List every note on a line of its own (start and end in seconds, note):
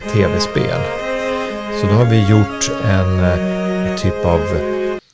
0.00 0.49 G#3
0.00 2.97 G#4
0.00 1.99 C5
0.00 2.00 D#5
0.49 0.99 A#3
1.00 1.49 C4
1.49 1.99 G#3
1.99 3.01 C#4
1.99 3.99 C#5
1.99 2.50 F5
2.50 4.99 D#5
2.97 3.99 F#3
2.97 3.97 A#4
3.99 4.99 G#3
3.99 4.49 G#4
3.99 4.99 C5
4.49 4.99 F#4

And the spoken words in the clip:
tv-spel. Så då har vi gjort en eh, ett typ av